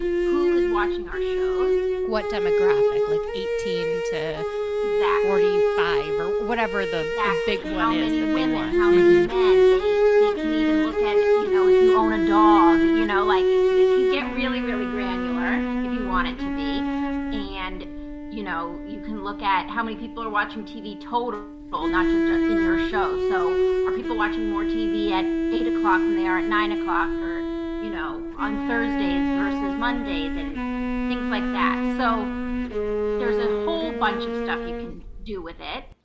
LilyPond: \new Staff \with { instrumentName = "viola" } { \time 4/4 \tempo 4 = 55 f'4 fis'4 gis'4 ais'4 | gis'2 ais'4 dis'4 | f'8 fis'8 gis'8 dis'8 gis'8 fis'8 e'4 | fis'4 b2 cis'4 |
d'1 | e'4 fis'4 e'2~ | e'2 cis'2 | b2 gis4 ais4 | }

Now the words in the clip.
who is watching our shows. What demographic, like 18 to exactly. 45 or whatever the, exactly. the big one how is many that women, they want. How many mm-hmm. men? They they can even look at, you know, if you own a dog, you know, like they can get really, really granular if you want it to be. And, you know, you can look at how many people are watching TV total not just uh, in your show. So, are people watching more TV at eight o'clock than they are at nine o'clock, or you know, on Thursdays versus Mondays, and things like that. So, there's a whole bunch of stuff you can do with it.